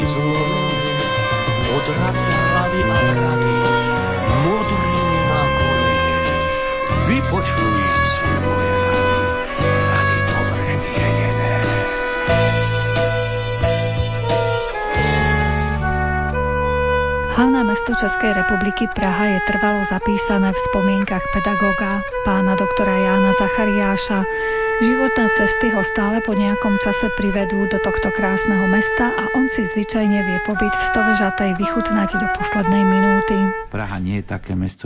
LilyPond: \new Staff \with { instrumentName = "oboe" } { \time 4/4 \tempo 4 = 57 c''2 cis''8 c''8 ais'4 | c''2. cis''4 | b'4 cis''4 b'2~ | b'4. ais'8 gis'4 fis'8 b'8~ |
b'8 ais'8 fis'4 gis'4 ais'8 b'8 | cis''4 b'2 a'4~ | a'4 b'4 a'2~ | a'8 gis'8 fis'4 e'8 fis'16 gis'16 a'4 | }